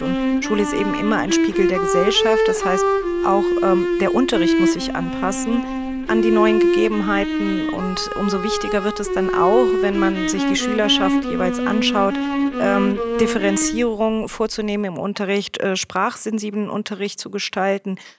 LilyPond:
\new Staff \with { instrumentName = "viola" } { \time 4/4 \tempo 4 = 139 c'4 d'2 e'8 f'8 | g'4 a'4 g'4 f'4~ | f'2 e'4 c'4~ | c'2 f'2 |
dis'2 gis'2~ | gis'4 fis'2 e'8 dis'8 | cis'8 b8 cis'4 b2 | cis'4 b4 ais4 dis'4 | }